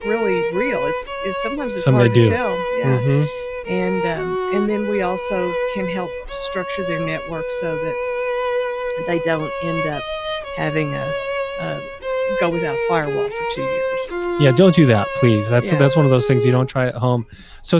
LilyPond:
\new Staff \with { instrumentName = "violin" } { \time 4/4 \tempo 4 = 115 ais'4 b'4 cis''4 b'4~ | b'2. ais'4 | fis'4 b'2. | cis''2 b'2~ |
b'2 cis''4 dis''4 | cis''2. c''4 | ais'4 gis'8 ais'8 c''4 f'4 | cis''2 c''4 gis'4 | }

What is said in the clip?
really real. It's it's sometimes it's Some hard to do. tell. Yeah. Mhm. And um, and then we also can help structure their network so that they don't end up having a, a go without a firewall for two years. Yeah, don't do that, please. That's Yeah. that's one of those things you don't try at home. So